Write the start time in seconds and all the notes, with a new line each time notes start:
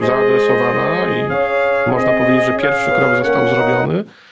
0.00 G#3 G#4 C5 D#5
1.28 C#4 C#5 F5
1.94 C4 D#5
2.55 C#4 C#5
2.62 F5
2.88 B3
3.22 A#3 C#4 F#5
3.58 D#4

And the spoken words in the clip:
zaadresowana i można powiedzieć, że pierwszy krok został zrobiony.